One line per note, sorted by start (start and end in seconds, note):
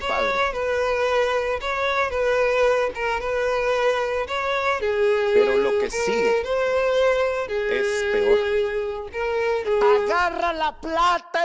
0.00 0.52 C#5
0.52 1.59 B4
1.60 2.10 C#5
2.10 2.90 B4
2.94 3.19 A#4
3.19 4.27 B4
4.27 4.80 C#5
4.80 5.87 G#4
5.91 6.43 A#4
6.43 7.47 C5
7.47 9.08 G#4
9.12 9.64 A#4
9.64 10.18 G#4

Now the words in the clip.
padre. Pero lo que sigue es peor. Agarra la plata